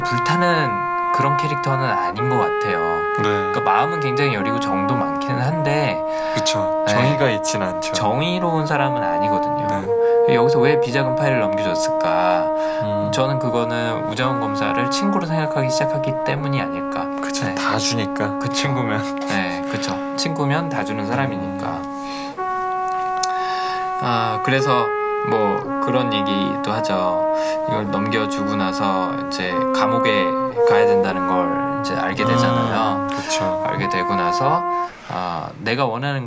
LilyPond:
\new Staff \with { instrumentName = "trombone" } { \time 4/4 \tempo 4 = 55 f'2 gis'2 | cis'4 dis'2. | d'4 ais4 dis'2~ | dis'4 cis'4 dis'4 cis'4~ |
cis'1~ | cis'8 fis'2 gis'4 cis'8~ | cis'8 dis'4 cis'4. c'4 | ais8 cis'4 c'8 cis'8 dis'8 f'4 | }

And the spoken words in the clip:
불타는 그런 캐릭터는 아닌 것 같아요. 네. 그러니까 마음은 굉장히 여리고 정도 많기는 한데, 그렇죠. 정의가 네. 있진 않죠. 정의로운 사람은 아니거든요. 네. 여기서 왜 비자금 파일을 넘겨줬을까? 음. 저는 그거는 우자원 검사를 친구로 생각하기 시작하기 때문이 아닐까. 그렇죠. 네. 다 주니까. 그 친구면. 네, 그렇죠. 친구면 다 주는 사람이니까. 음. 아 그래서 뭐 그런 얘기도 하죠. 이걸 넘겨주고 나서 이제 감옥에 가야 된다는 걸 이제 알게 되잖아요. 음, 그렇죠. 알게 되고 나서 아, 내가 원하는